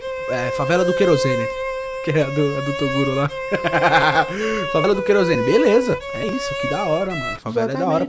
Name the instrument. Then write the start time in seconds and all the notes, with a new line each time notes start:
violin
0.00 C5
2.18 C#5
3.28 C5
4.40 C#5
4.92 B4
6.00 C#5
7.10 E5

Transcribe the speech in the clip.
É, favela do querosene. Que é a do, a do Toguro lá. favela do querosene. Beleza. É isso, que da hora, mano. Favela é da hora Exatamente.